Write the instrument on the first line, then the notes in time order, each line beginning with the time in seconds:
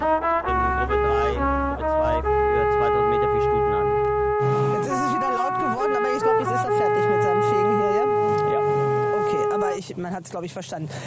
trombone
0.00 D#4
0.22 E4
0.44 F#4
0.89 G#4
1.34 C#4
1.79 D#4
2.23 G#4
4.89 F#4
5.79 G#4
6.21 A4
6.44 F#4
6.66 G#4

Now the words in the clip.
in Gruppe 3, Gruppe 2 für 2000 Meter für Stuten an. Jetzt ist es wieder laut geworden, aber ich glaube, jetzt ist er fertig mit seinem Fegen hier, ja? Ja. Okay, aber ich, man hat es, glaube ich, verstanden.